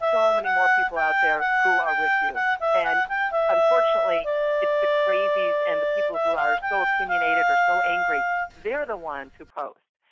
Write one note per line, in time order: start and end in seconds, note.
0.00 0.43 E5
0.43 0.90 F#5
0.95 1.39 G5
1.39 1.84 F#5
1.84 2.32 G5
2.34 2.57 F#5
2.59 2.83 E5
2.83 3.07 F#5
3.08 3.30 G5
3.30 4.24 E5
4.24 6.13 D5
6.13 6.35 E5
6.35 6.59 F5
6.61 7.08 G5
7.08 8.49 F5